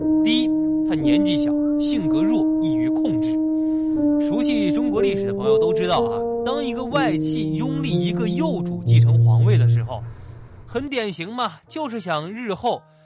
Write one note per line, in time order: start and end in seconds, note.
0.00 0.98 D#4
1.01 1.98 D4
1.98 3.94 D#4
3.95 4.94 D4
4.94 5.42 G3
5.42 5.92 A3
5.94 6.90 A#3
6.90 7.89 D#3
7.89 8.84 F3
8.84 9.83 A#2